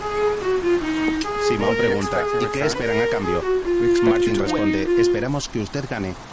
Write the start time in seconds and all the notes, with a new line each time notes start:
0.00 G#4
0.41 F#4
0.62 F4
0.81 D#4
1.24 G#4
1.60 A#4
2.01 G#4
2.62 A#4
2.74 B4
2.82 A#4
3.23 G#4
3.42 F#4
3.65 F4
4.44 D#4
4.85 F4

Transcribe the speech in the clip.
Simón pregunta, ¿y qué esperan a cambio? Martin responde, esperamos que usted gane.